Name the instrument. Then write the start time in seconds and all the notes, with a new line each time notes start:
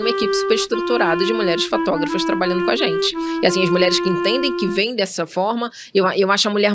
clarinet
0.00 G4
0.70 F4
1.70 E4
1.91 D4
2.08 E4
2.41 F4
2.76 G4
3.11 E4
3.45 F4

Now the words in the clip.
uma equipe super estruturada de mulheres fotógrafas trabalhando com a gente. E, assim, as mulheres que entendem, que vêm dessa forma, eu, eu acho a mulher